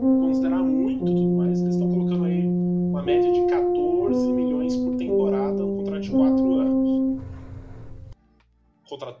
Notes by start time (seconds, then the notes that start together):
0.00 C4
1.00 F3
3.06 F4
4.07 B3
5.07 G3
6.11 C4